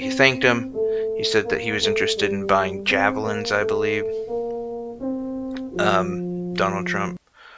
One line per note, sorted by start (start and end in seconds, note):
0.00 0.71 C4
0.73 1.44 A3
1.44 1.80 A#3
1.81 2.16 A3
2.16 2.88 G3
2.89 3.23 C4
3.23 3.58 A#3
3.59 4.27 A3
4.27 4.98 A#3
5.00 5.71 C4
5.73 7.16 F3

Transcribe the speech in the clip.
he thanked him. He said that he was interested in buying javelins, I believe. Um, Donald Trump